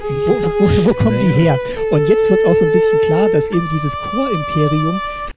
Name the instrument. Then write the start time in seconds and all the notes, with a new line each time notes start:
viola
0.00 G#4
0.90 B4
1.76 A4
3.52 D5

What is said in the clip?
wo, wo, wo kommen die Naja. her? Und jetzt wird es auch so ein bisschen klar, dass eben dieses Core-Imperium